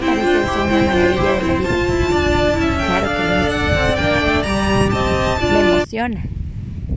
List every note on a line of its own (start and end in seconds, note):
0.00 0.22 C4
0.00 0.20 E4
0.00 2.10 C5
0.00 1.62 G5
0.20 0.43 D4
0.20 0.44 F4
0.43 0.67 E4
0.43 0.69 G4
0.69 0.92 C4
0.69 0.91 E4
0.91 1.16 D4
0.91 1.14 F4
1.15 1.40 E4
1.15 1.39 G4
1.40 1.65 C4
1.40 1.63 E4
1.62 2.53 F4
1.62 1.88 F4
1.62 2.78 A5
1.88 2.12 E4
2.10 2.57 D4
2.10 2.57 D5
2.53 3.04 C#4
2.53 2.76 E4
2.60 3.06 E5
2.78 3.98 A4
2.78 3.01 G5
3.03 3.74 D4
3.03 4.91 D5
3.03 3.50 F5
3.50 3.96 F#5
3.74 3.97 C4
3.96 4.21 A#3
3.96 4.45 D4
3.96 4.42 G5
4.21 4.44 A3
4.42 4.92 G3
4.42 5.40 G4
4.42 4.89 A#5
4.90 5.39 C4
4.90 5.38 D#5
4.90 5.83 A5
5.40 5.84 D4
5.40 5.84 F4
5.40 5.84 D5